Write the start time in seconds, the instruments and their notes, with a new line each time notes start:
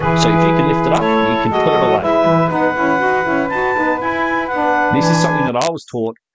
0.00 double bass E3, saxophone E4 G#4, clarinet B4
0.99 double bass A3, saxophone A4, clarinet C#5
1.49 double bass G#3, saxophone F#4, clarinet D#5
1.77 double bass F#3
2.00 double bass G#3, saxophone E4 B4, clarinet E5
2.24 double bass E3
2.48 double bass B3, saxophone D#4, clarinet F#5
2.74 double bass C#4, saxophone E4
2.98 double bass D#4, saxophone F#4
3.22 double bass C#4, saxophone E4
3.49 double bass D#4, saxophone F#4, clarinet A5
3.75 double bass B3, saxophone D#4
3.99 saxophone E4, double bass E4, clarinet G#5
4.47 double bass B3, saxophone D4, clarinet F#5
4.98 double bass E3, clarinet G#5